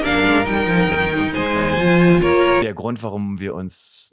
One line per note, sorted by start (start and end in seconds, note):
0.00 0.23 A#3
0.00 0.44 D4
0.00 1.31 A#4
0.00 0.45 F5
0.24 0.46 G#3
0.44 0.66 G3
0.44 1.75 D#4
0.44 1.33 G5
0.66 0.88 F3
0.89 1.32 D#3
1.33 1.77 G#3
1.33 2.20 C5
1.33 2.21 G#5
1.77 2.21 F3
1.77 2.62 F4
2.21 2.62 A#3
2.21 2.62 A#4
2.21 2.62 C#5